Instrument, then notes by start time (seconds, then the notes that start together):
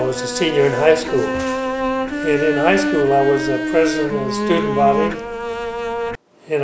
cello
0.00 B3
1.07 C4
2.09 D4
3.07 D#4
4.09 G#3
5.13 A#3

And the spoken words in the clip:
was a senior in high school. And in high school, I was a president of the student body, and